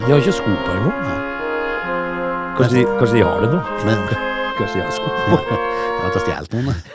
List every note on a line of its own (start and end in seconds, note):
0.00 0.45 A#2
0.00 1.79 C#4
0.00 3.19 F4
0.00 0.88 A#4
0.46 0.89 C3
0.88 1.35 C#3
0.88 2.70 G#4
1.37 1.81 D#3
1.81 2.71 F3
1.81 2.72 C4
2.71 3.61 G3
2.71 3.62 A#3
2.71 3.64 A#4
3.19 4.10 D#4
3.61 4.52 G#3
3.61 4.10 G#3
3.61 5.46 C5
4.10 4.55 C4
4.10 4.53 G#4
4.53 5.43 A3
4.53 5.00 F4
4.53 5.90 C5
5.01 5.45 F#4
5.43 6.34 A#3
5.43 6.36 F4
5.43 6.36 C#5
5.90 6.36 A#4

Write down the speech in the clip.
De har ikke sko på engang. Kanskje, de- kanskje de har det nå? Men Kanskje de har sko på? jeg har stjålet noen.